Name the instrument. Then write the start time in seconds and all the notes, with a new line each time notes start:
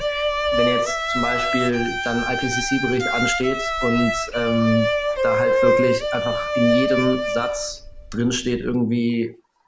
violin
0.00 D5
0.86 E5
1.73 G5
2.99 F5
3.42 E5
4.33 D5
5.15 C5
6.00 D5